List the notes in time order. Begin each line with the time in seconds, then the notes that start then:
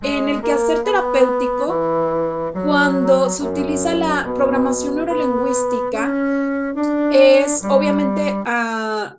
0.02 G#3
0.42 A#3
0.83 B3
1.67 E3
2.54 F#3
3.39 F#2
4.22 B2
5.07 B3
5.92 C#4
6.74 D4
7.62 G3